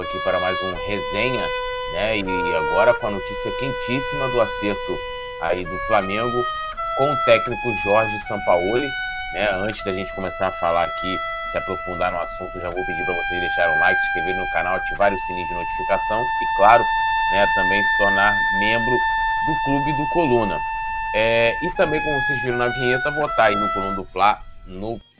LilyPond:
\new Staff \with { instrumentName = "oboe" } { \time 4/4 \tempo 4 = 80 cis''4 b'2 ais'4 | b'2.~ b'8 cis''8 | dis''4 e''4 gis''4 fis''4~ | fis''4 e''2.~ |
e''4 g''2. | a''1~ | a''1~ | a''4 gis''4 fis''4 e''4 | }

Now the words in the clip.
aqui para mais um resenha, né? E agora com a notícia quentíssima do acerto aí do Flamengo com o técnico Jorge Sampaoli, né? Antes da gente começar a falar aqui, se aprofundar no assunto, já vou pedir para vocês deixarem um like, se inscreverem no canal, ativar o sininho de notificação e, claro, né, também se tornar membro do Clube do Coluna. É, e também, como vocês viram na vinheta, votar aí no Coluna do Fla no